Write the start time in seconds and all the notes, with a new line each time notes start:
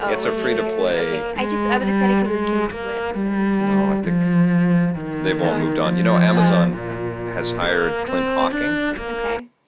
0.00 A3
0.91 A#3
1.37 G#3
1.81 G3
2.25 G#3
2.70 A#3
3.14 G3
4.05 F3
4.94 D#3
5.83 F3
6.72 A#2
7.64 A#3
8.07 C4
8.51 D4
8.96 A#3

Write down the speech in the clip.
oh, it it's a free to play. Okay. I just I was excited because it was Kim Swift, and then No, I think they've all Oh, moved on. You know, Amazon has hired Clint Hocking okay,